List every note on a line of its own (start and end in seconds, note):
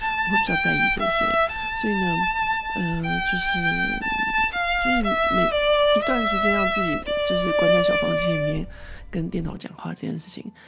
0.00 0.46 A5
0.46 0.97 G5
0.99 1.49 E5
1.49 3.00 A5
3.03 4.01 G5
4.01 4.51 A5
4.52 5.02 F5
5.04 5.51 E5
5.51 6.02 D5
6.02 7.03 E5
7.06 8.57 D5